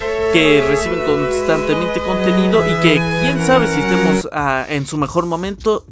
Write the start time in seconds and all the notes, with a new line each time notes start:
0.00 A3 A4 C#5 E5
0.43 G#4
0.83 F#4 B4
1.27 G#3
1.69 G#4 D#5
2.12 F#3
2.52 E3 E5
2.94 G#5
3.35 C#4 A#4 F#5
3.79 F#3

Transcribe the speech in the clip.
que reciben constantemente contenido y que quién sabe si estemos ah, en su mejor momento,